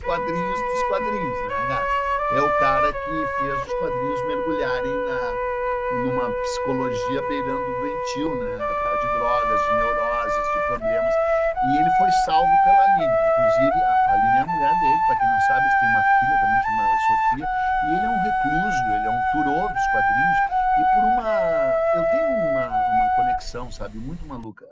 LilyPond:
\new Staff \with { instrumentName = "flute" } { \time 4/4 \tempo 4 = 82 b'2 cis''4 d''4 | cis''4 b'2.~ | b'2.~ b'8. d''16~ | d''2~ d''8. e''4 fis''16~ |
fis''8. g''4 e''4 fis''8 g''8 a''16~ | a''8. g''2 a''4 fis''16~ | fis''2. g''4 | fis''4 e''2 fis''4 | }